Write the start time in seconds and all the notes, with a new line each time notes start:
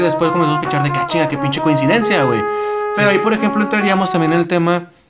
0.00 D#4
0.22 F4
0.65 F#4
0.88 F4
1.09 D#4
1.33 C#4
1.56 D#4
2.00 G#4
3.35 C#4
3.79 F#4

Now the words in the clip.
después comenzó a sospechar de que, ah, chinga, qué pinche coincidencia, güey. Pero Sí. ahí, por ejemplo, entraríamos también en el tema,